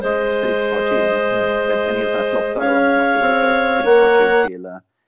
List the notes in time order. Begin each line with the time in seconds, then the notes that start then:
0.00 G#3 G#4 C5 D#5
2.55 C#4 C#5 F5
3.20 C4
3.83 A#3 A#4 F#5